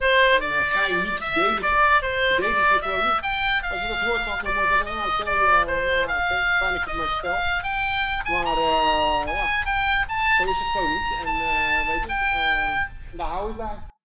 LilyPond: \new Staff \with { instrumentName = "oboe" } { \time 4/4 \tempo 4 = 149 c''4 d''2 e''4 | d''4 c''4 d''4 e''4 | g''4 f''2 d''4 | dis''4 d''4 c''4 f''4~ |
f''4 dis''4 f''4 g''4~ | g''8 gis''8 ais''2 gis''4 | g''4 a''4 ais''2 | a''2 g''2 | }